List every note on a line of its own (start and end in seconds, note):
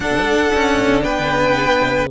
0.00 0.51 D4
0.00 2.07 D4
0.00 1.04 A4
0.00 1.02 F#5
0.55 1.02 C#4
1.02 2.06 B3
1.02 2.07 B4
1.02 2.07 G5